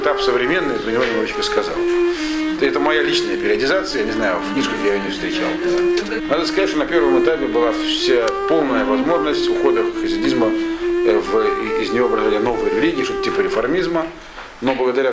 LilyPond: \new Staff \with { instrumentName = "viola" } { \time 4/4 \tempo 4 = 139 g'4 gis'4 ais'4 gis'4 | f'4 dis'4 f'2~ | f'8 dis'8 d'2. | dis'4 f'4 dis'2 |
f'4 dis'4. f'8 g'4 | c'4 g'8 f'4. e'4~ | e'4 f'4 g'4 a'8 g'8~ | g'4 a'4 g'2 | }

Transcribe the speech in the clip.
этап современный, про него немножечко сказал. Это моя личная периодизация, я не знаю, в книжках я ее не встречал. Да. Надо сказать, что на первом этапе была вся полная возможность ухода хасидизма э, в, из него образования новой религии, что-то типа реформизма. Но благодаря